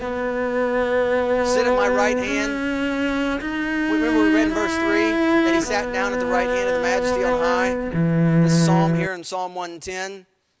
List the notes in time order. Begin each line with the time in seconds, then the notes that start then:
0.00 B3
2.26 C#4
3.41 D#4
4.50 E4
5.63 B3
7.93 E3